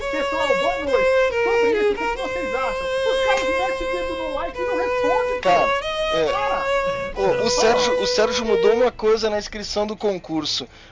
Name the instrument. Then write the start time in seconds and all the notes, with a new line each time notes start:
violin
0.00 C#5
0.87 C5
1.30 A#4
1.72 G#4
1.95 A#4
2.16 C5
4.54 B4
5.43 C#5
5.81 D#5
6.26 C#5
7.15 B4
8.44 A#4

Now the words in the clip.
Pessoal, boa noite sobre isso, o que, que vocês acham? Os caras metem dedo no like e não respondem. Cara, é, cara o, o, Sérgio, o Sérgio mudou uma coisa na inscrição do concurso